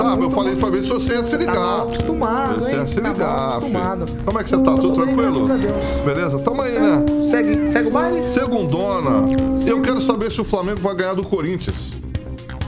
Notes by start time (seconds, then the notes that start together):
0.00 C4
1.11 A#3
4.49 C4
5.62 C#4
6.75 D4
7.90 B3
9.04 C4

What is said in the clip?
tá? Eu falei pra ver se você ia se ligar. Tá mal acostumado, você hein? ia se ligar. Tá acostumado. Como é que você tá? Tudo bem, tranquilo? Beleza? Tamo aí, né? Segue, segue o baile? Segundona. Segue. Eu quero saber se o Flamengo vai ganhar do Corinthians.